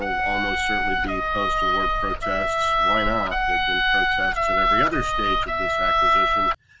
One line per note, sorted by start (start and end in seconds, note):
0.00 1.07 F#5
1.07 2.16 D#5
2.21 3.30 E5
3.30 4.35 F#5
4.35 4.89 E5
4.91 5.46 D#5
5.46 6.55 E5